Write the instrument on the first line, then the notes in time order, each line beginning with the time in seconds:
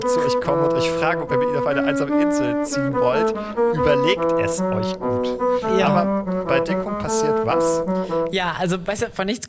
bassoon
0.00 B3
0.43 E3
1.26 B3
1.67 C#4
2.07 D4
2.71 C#4
2.92 B3
3.11 A3
3.34 G#3
3.55 A#3
3.75 B3
4.15 E3
4.56 F#3
5.00 B2
5.38 B3
5.62 A3
5.83 G3
6.25 F#3
6.44 E3
6.68 F#3
6.85 G#3
7.05 A3
7.48 E3
7.85 F#3
8.08 E3